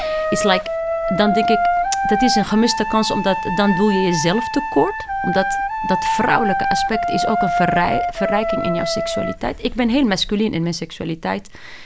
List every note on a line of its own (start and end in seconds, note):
0.00 0.61 D#5
0.64 1.24 E5
1.24 1.83 F5
1.83 2.44 G5
2.47 5.07 A5
5.07 5.68 G5
5.68 6.28 A5
6.28 6.89 G5
6.90 8.13 F5
8.14 9.37 E5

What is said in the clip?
is like, dan denk ik, dat is een gemiste kans, omdat dan doe je jezelf tekort. Omdat dat vrouwelijke aspect is ook een verrij, verrijking in jouw seksualiteit. Ik ben heel masculien in mijn seksualiteit.